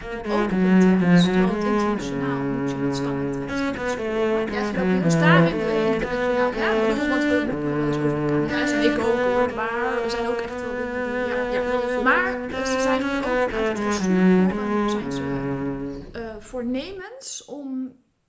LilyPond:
\new Staff \with { instrumentName = "cello" } { \time 4/4 \tempo 4 = 120 ais8 gis8 fis4 f8 fis8 gis4 | cis2. cis'8 b8 | a4 gis8 fis8 e4 a4 | b4 a4 d'4 d4~ |
d4 d'4 b4 ais4~ | ais4 b2.~ | b4 c'4 cis'8 b8 a8 gis8 | fis4 gis4 cis2 | }